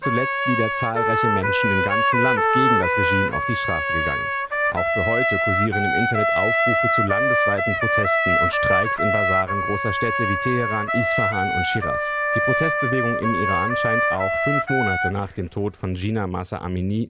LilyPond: \new Staff \with { instrumentName = "trumpet" } { \time 4/4 \tempo 4 = 127 cis''2 a'4 b'4 | cis''8 b'8 a'4 b'4 cis''4~ | cis''4. d''8 e''2 | fis''4 e''2 d''4 |
e''8 d''8 e''4 d''8. cis''16 e''4 | cis''2. e''4 | fis''4 d''2. | cis''4 d''4 e''4 fis''4 | }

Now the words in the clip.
zuletzt wieder zahlreiche Menschen im ganzen Land gegen das Regime auf die Straße gegangen. Auch für heute kursieren im Internet Aufrufe zu landesweiten Protesten und Streiks in Basaren großer Städte wie Teheran, Isfahan und Shiraz. Die Protestbewegung im Iran scheint auch fünf Monate nach dem Tod von Gina Massa Amini